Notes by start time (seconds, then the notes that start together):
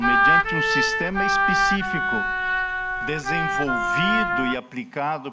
0.00 G4
0.43 A4
1.14 G4
1.78 F#4
3.23 G4
3.66 F4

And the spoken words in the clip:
mediante um sistema específico desenvolvido e aplicado